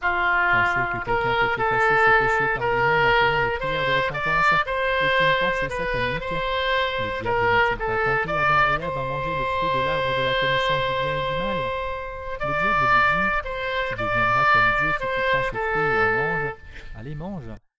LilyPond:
\new Staff \with { instrumentName = "oboe" } { \time 4/4 \tempo 4 = 116 f'2 ais'4 a'4~ | a'4 ais'2 c''4 | d''4 c''2 b'4 | c''2 ais'4 a'4 |
d''4 c''2.~ | c''1 | d''2 c''4 d''4~ | d''4 c''4 a'2 | }